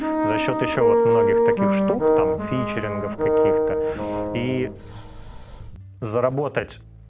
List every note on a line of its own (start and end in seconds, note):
0.00 0.78 D#4
0.78 1.56 A#3
1.56 1.95 G3
1.98 2.37 D#3
2.37 3.16 G#3
3.17 3.95 D#3
3.95 4.74 G#2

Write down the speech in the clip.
за счет еще вот многих таких штук, там фичерингов каких-то. И заработать